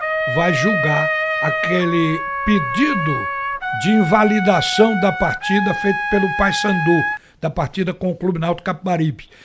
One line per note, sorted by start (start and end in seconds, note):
0.00 1.79 D#5
1.80 3.59 C#5
3.61 5.40 F#5
5.40 7.17 G#5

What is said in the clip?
vai julgar aquele pedido de invalidação da partida feito pelo Paysandu da partida com o Clube Náutico Capibaribe.